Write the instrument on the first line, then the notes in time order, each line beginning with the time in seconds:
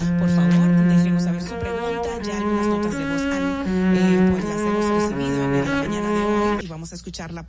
cello
0.00 F3
1.47 A#3
2.20 G#3
2.91 C#4
3.65 F#3
4.40 G#3
5.11 C#3
5.65 C#4
5.86 G#3